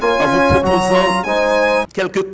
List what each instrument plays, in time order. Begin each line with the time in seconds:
0.00 bassoon A#3, trombone F4, horn C#5, violin G#5
0.18 bassoon C#4
0.62 bassoon F#3, trombone F#4, violin A#5
0.93 trombone F4
1.23 bassoon G#3, trombone D#4, horn C5, violin G#5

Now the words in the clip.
en vous proposant quelques